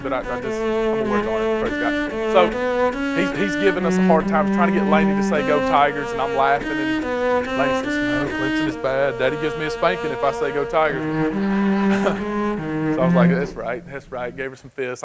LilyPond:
\new Staff \with { instrumentName = "cello" } { \time 4/4 \tempo 4 = 143 cis'8 b8 a4. gis8 a4 | d'4 a4 b4 cis'4 | d'4 fis4 g2~ | g8. c'4 ais2 dis'16~ |
dis'8. b4 c'4 d'4 dis'16~ | dis'8. ais2.~ ais16~ | ais2 dis4 g4~ | g4 gis4 dis4 f4 | }